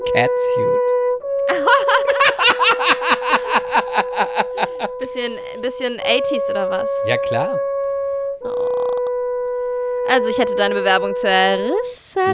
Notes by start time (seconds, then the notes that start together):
0.00 B4
1.20 C#5
2.38 B4
5.98 C#5
8.41 B4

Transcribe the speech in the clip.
Catsuit. Bisschen, bisschen 80s oder was? Ja, klar. Also ich hätte deine Bewerbung zerrissen.